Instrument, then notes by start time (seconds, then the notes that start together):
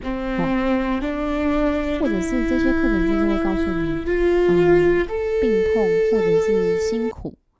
viola
0.03 C4
1.01 D4
2.03 E4
4.06 F4
5.08 A4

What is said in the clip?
哦，或者是这些课程甚至会告诉你，嗯，病痛或者是辛苦